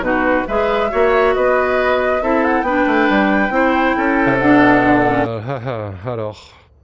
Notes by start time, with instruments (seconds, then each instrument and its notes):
0.00 bassoon B2, clarinet D#4, oboe F#4, flute B4
0.47 bassoon G#3, clarinet G#4, oboe B4, flute E5
0.90 bassoon A#3, clarinet F#4, oboe C#5
1.34 bassoon B3, oboe B4, flute D#5
2.21 bassoon C4, clarinet E4, oboe A4, flute E5
2.44 flute F#5
2.61 bassoon B3, clarinet D4, oboe B4, flute G5
2.87 bassoon A3
3.09 bassoon G3
3.49 bassoon C4, clarinet E4, oboe C5
3.96 bassoon C#4, oboe A4
4.38 bassoon D4, clarinet D4, flute F#5
4.83 bassoon D3
5.05 clarinet C#4